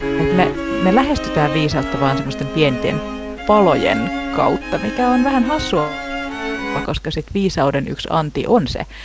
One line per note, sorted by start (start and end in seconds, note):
0.00 0.54 C#3
0.00 0.29 C#4
0.00 0.28 E4
0.00 0.54 G#4
0.29 0.53 D#4
0.29 0.58 F#4
0.53 1.10 C#4
0.53 1.09 E4
0.53 6.27 G#4
0.53 1.11 C#5
1.12 1.68 C4
1.12 1.68 D#4
1.12 1.69 D#5
1.68 2.24 A#3
1.68 2.24 C#4
1.68 2.26 E5
2.24 3.37 G#3
2.24 3.36 C4
2.24 3.36 D#5
3.36 4.61 C#4
3.36 4.60 C#4
3.36 4.61 F5
4.60 5.73 C4
4.60 5.72 D#4
4.60 5.44 G#5
5.44 5.72 F#5
5.74 6.86 C#4
5.74 6.31 C#4
5.74 6.30 F5
6.27 6.60 A3
6.27 6.55 A4
6.27 6.86 F#5
6.57 6.86 G#3
6.57 6.85 B4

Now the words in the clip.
Et me, me lähestytään viisautta vaan semmoisten pienten palojen kautta, mikä on vähän hassua, koska sit viisauden yksi anti on se,